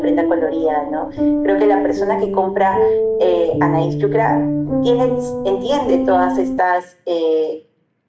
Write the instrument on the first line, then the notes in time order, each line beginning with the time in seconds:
tuba
0.00 D4
0.18 E4
0.38 C#4
1.17 D4
1.95 G3
2.73 A3
3.53 D3
4.27 D4
4.69 C4
5.06 B3
5.84 C4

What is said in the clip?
prenda colorida, ¿no? Creo que la persona que compra eh, Anaís Yucra tiene, entiende todas estas, eh,